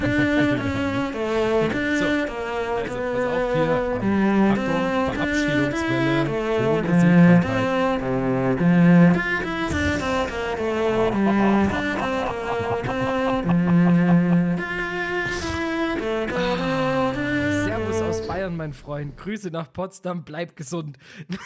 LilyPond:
\new Staff \with { instrumentName = "cello" } { \time 4/4 \tempo 4 = 105 d'4 cis'4 a4 d'4 | ais4 b2 g4 | c'4 d'4 e'4 a4 | f4 c'4 c4 f4 |
f'8 e'8 d'8 c'8 ais8 a4 g8~ | g8 d'8 c'8 ais4 c'4 f8~ | f4. f'4. e'4 | a8 b8 c'4 d'4 a4 | }